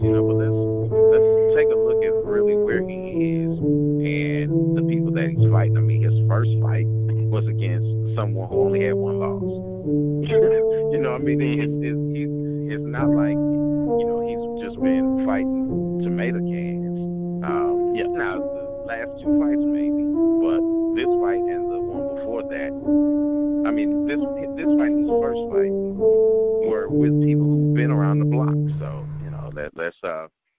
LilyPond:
\new Staff \with { instrumentName = "tuba" } { \time 4/4 \tempo 4 = 67 a,4 a4. gis8 fis8 e8 | d4 e4 a,2~ | a,4. g4 fis8 d8 a8~ | a8 d2 d'4 ais8~ |
ais8 c'4 f2 f'8~ | f'8 cis'4 d'4 e'4 f'8~ | f'8 cis'4 d'4. cis'8 d'8 | ais8 g8 a4 d2 | }